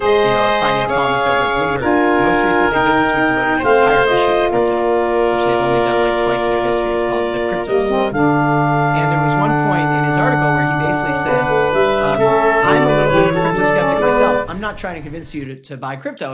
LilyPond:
<<
  \new Staff \with { instrumentName = "clarinet" } { \time 4/4 \tempo 4 = 133 dis''2 f''2 | gis''2 g''2 | f''4 dis''4 d''2~ | d''1~ |
d''4 dis''4 f''2~ | f''4 fis''2.~ | fis''2 e''2 | d''4 cis''4 d''2 | }
  \new Staff \with { instrumentName = "oboe" } { \time 4/4 c''2 cis''2 | ais'1 | c''2 ais'2~ | ais'1~ |
ais'2 a'2~ | a'1~ | a'4 b'2 a'4~ | a'8 b'4 a'4. b'4 | }
  \new Staff \with { instrumentName = "saxophone" } { \time 4/4 gis'1 | f'2 dis'2 | c'4 f'2.~ | f'1~ |
f'4 ais8 c'8 d'2~ | d'1~ | d'2. cis'4 | fis'4 g'8 fis'16 e'16 d'8 cis'8 b4 | }
  \new Staff \with { instrumentName = "tuba" } { \time 4/4 gis2 cis'2 | d'2 dis'2 | a2 ais2~ | ais1~ |
ais4 g4 d2~ | d1 | d'8 cis'8 b8 a8 g4 a4 | d4 e4 fis4 gis4 | }
>>